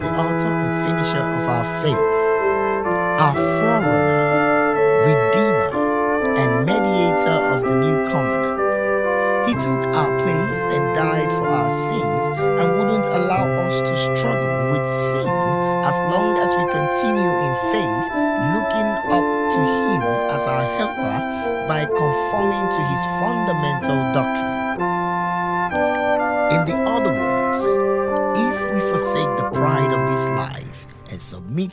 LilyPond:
<<
  \new Staff \with { instrumentName = "trumpet" } { \time 4/4 \tempo 4 = 63 b'2 c''4 d''8 e''8 | f''4 e''4 d''4 f''4 | e''4 d''4 c''2 | f''2 e''2 |
a''4. g''8 a''2~ | a''4 g''2 a''4~ | a''4 g''4 a''4 g''8 f''8 | e''4 d''2 c''4 | }
  \new Staff \with { instrumentName = "horn" } { \time 4/4 gis'2 a'4. cis''8 | d''4 cis''4 a'4 g'4~ | g'8 c''8 b'4 g'4 a'4~ | a'4 b'4 c''2~ |
c''2. e''4 | a'4 d''4 c''2~ | c''2. d''4 | c''2 b'4 g'4 | }
  \new Staff \with { instrumentName = "trombone" } { \time 4/4 e'2. f'8 g'8 | a'2 f'8 e'8 d'4 | g'4. f'8 e'4 f'4~ | f'4 g'2. |
f'2. e'4 | f'2 e'4 f'4~ | f'4 e'4 f'4 d'4 | e'8 f'8 g'8 d'8 g'8 f'8 e'4 | }
  \new Staff \with { instrumentName = "tuba" } { \time 4/4 e2 a8 g8 f8 e8 | d8 d'8 a4 d'8 c'8 b4 | c'4 g4 c4 f8 e8 | d4 g4 c2 |
f4 f'4. e'8 d'8 cis'8 | d'8 c'8 ais4 c'8 ais8 a8 g8 | f4 c'4 f4 b4 | c'4 g2 c4 | }
>>